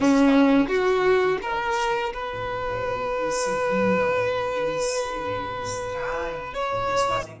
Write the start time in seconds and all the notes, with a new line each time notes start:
0.00 C#4
0.67 F#4
1.41 A#4
2.13 B4
6.54 C#5